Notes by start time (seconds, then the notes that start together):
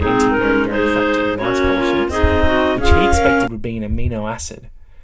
0.00 G#3 C4 D#4 G#4
0.31 A#4
0.38 C#4
0.68 D#4 G#4 C5
1.37 A#3 C#4 F#4 C#5
1.76 F4
2.08 C4 D#4 G#4 D#5
2.45 F#4
2.77 C#4 F4 G#4 F5
3.12 C#4 A#4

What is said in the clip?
anti beriberi factor in rice polishings, which he expected would be an amino acid.